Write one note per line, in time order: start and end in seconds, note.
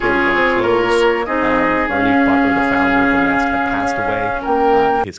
0.00 0.33 C#4
0.00 1.25 F4
0.00 0.62 G#4
0.00 1.25 C#5
0.34 0.64 C4
0.62 1.27 A#3
0.62 1.25 A#4
1.25 1.87 C4
1.25 1.89 D#4
1.25 4.41 G#4
1.25 1.88 D#5
1.87 2.51 C#4
1.87 5.04 C#4
1.87 4.42 F5
2.55 3.79 C#3
3.79 4.42 C#4
4.41 5.04 A#3
4.41 5.04 A#4
4.41 5.04 G5